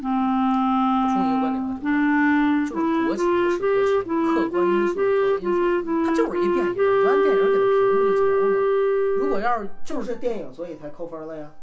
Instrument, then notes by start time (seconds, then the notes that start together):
clarinet
0.00 C4
1.81 D4
2.71 E4
3.15 F4
3.59 G4
4.05 E4
4.50 F4
4.94 G4
5.41 F4
5.83 E4
6.31 F4
6.75 G4